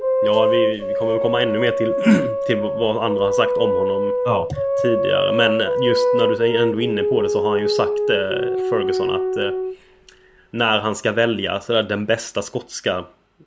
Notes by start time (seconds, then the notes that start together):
0.00 C5
0.78 C#5
3.03 B4
4.53 C#5
5.65 B4
6.38 A#4
6.78 G#4
8.26 F#4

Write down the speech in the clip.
Ja, vi, vi kommer komma ännu mer till, till vad andra har sagt om honom ja. tidigare. Men just när du är ändå inne på det så har han ju sagt, eh, Ferguson, att eh, när han ska välja så den bästa skotska